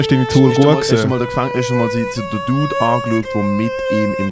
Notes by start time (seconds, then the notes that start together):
0.00 A4
1.09 B4
2.15 C#5
3.23 C5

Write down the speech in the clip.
ist deine Tour du gut mal, hast du gewesen? mal, den, Gefäng hast du mal die, Dude angeschaut, der mit ihm im